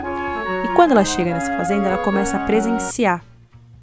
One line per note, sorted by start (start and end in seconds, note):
0.00 0.31 C#3
0.00 0.41 F4
0.00 0.85 C#5
0.00 0.43 G#5
0.34 0.44 A3
0.41 0.84 F#3
0.41 0.62 F#4
0.41 0.84 A#5
0.66 0.86 F4
0.84 1.25 G#3
0.84 1.28 D#4
0.84 1.26 C5
0.84 1.04 G#5
1.06 1.24 F#5
1.24 1.66 C#3
1.24 1.68 C#4
1.24 1.69 G#4
1.24 2.07 F5
1.66 1.87 C#4
1.66 2.09 G#4
1.66 2.52 C#5
1.87 2.08 B3
2.09 2.31 A#3
2.09 2.91 C#4
2.09 2.91 F#5
2.31 2.51 G#3
2.51 2.91 F#3
2.51 2.91 A#4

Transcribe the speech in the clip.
E quando ela chega nessa fazenda, ela começa a presenciar